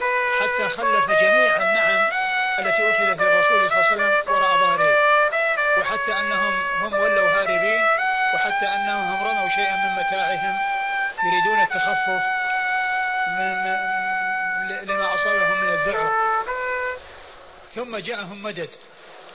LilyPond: \new Staff \with { instrumentName = "trumpet" } { \time 4/4 \tempo 4 = 113 b'4. cis''8 dis''4 e''4 | fis''4 e''4 d''4 e''8 d''8 | cis''4 d''4 e''8 d''8 cis''4~ | cis''4 d''4 e''4 fis''4 |
g''1~ | g''4 a''4 fis''2~ | fis''1 | d''2 a'4 b'4 | }